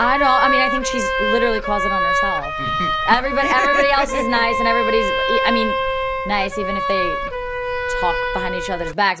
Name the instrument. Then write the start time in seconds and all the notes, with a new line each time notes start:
oboe
0.00 C#5
0.81 C5
1.62 C#5
2.41 D#5
3.23 C#5
4.08 C5
6.50 C#5
7.30 B4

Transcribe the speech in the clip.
I don't. I mean, I think she's literally caused it on herself. everybody, everybody else is nice, and everybody's. I mean, nice even if they talk behind each other's backs.